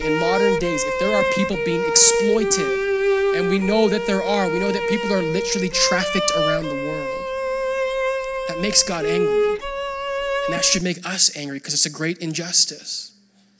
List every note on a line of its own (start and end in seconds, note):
0.00 0.60 A#4
0.61 1.51 C5
1.52 2.38 A#4
2.38 3.58 G4
3.60 5.70 A#4
5.72 5.99 C5
5.99 6.59 D5
6.62 8.99 C5
8.99 9.59 G#4
9.60 10.80 C#5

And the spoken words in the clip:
In modern days, if there are people being exploited, and we know that there are, we know that people are literally trafficked around the world, that makes God angry. And that should make us angry because it's a great injustice.